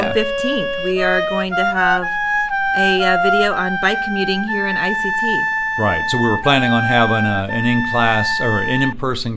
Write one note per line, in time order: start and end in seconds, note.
0.00 0.96 C#5
0.96 1.45 D#5
1.50 1.74 F5
1.74 1.99 F#5
2.00 2.49 G#5
2.49 2.98 G5
2.98 3.48 F5
3.50 4.47 G5
4.47 6.42 A5
6.42 7.41 G5
7.47 8.93 A5